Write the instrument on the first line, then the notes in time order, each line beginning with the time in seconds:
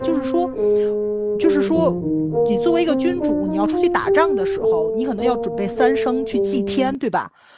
tuba
0.00 C4
0.56 G#3
1.41 G3
1.74 F3
2.01 D#3
2.32 A#3
2.87 C4
3.19 D4
3.47 D#4
3.72 F4
4.05 G4
4.59 A3
5.18 A#3
5.75 A3
6.32 G3